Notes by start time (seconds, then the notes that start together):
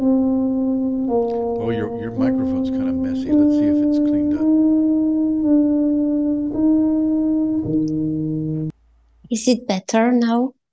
0.00 C4
1.08 A#3
2.16 C4
3.28 D4
4.35 D#4
5.42 D4
6.53 D#4
7.64 D#3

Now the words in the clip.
Oh, your your microphone's kind of messy. Let's see if it's cleaned up. Is it better now?